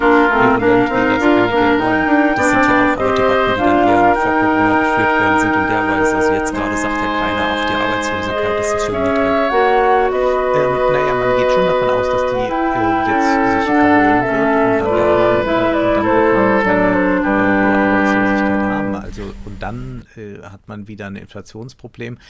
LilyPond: <<
  \new Staff \with { instrumentName = "flute" } { \time 4/4 \tempo 4 = 101 ais'4 f''2 g''4~ | g''4 dis''4 f''4 g''4~ | g''2. gis''4~ | gis''2 dis''4 e''4 |
fis''4 dis''2.~ | dis''8. fis''16 g''2 fis''4 | e''4 d''4 e''8 d''8 c''4 | d''8 c''8 b'2. | }
  \new Staff \with { instrumentName = "oboe" } { \time 4/4 f'4 ais'2. | d''4 c''4. ais'4.~ | ais'2. c''4~ | c''2. cis''4~ |
cis''4 b'2.~ | b'2 a'2~ | a'4 b'2 a'4~ | a'4 g'2. | }
  \new Staff \with { instrumentName = "clarinet" } { \time 4/4 d'8 c'8 d'8 dis'8 f'8 d'8 dis'4 | d'4 g'4 f'4 dis'4~ | dis'1~ | dis'2 gis'2 |
fis'1~ | fis'4 e'2 d'4 | cis'4 f'4 e'2 | d'1 | }
  \new Staff \with { instrumentName = "bassoon" } { \time 4/4 ais8 a8 ais8 c'8 d'8 ais8 dis'8 d'8 | b16 c'16 b8 c'4 d'4 dis'4~ | dis'2 dis4 gis4~ | gis2. cis'4 |
ais4 b2.~ | b4 e'4 cis'4 d'4 | a2 gis4 a8 g8 | fis4 g2. | }
>>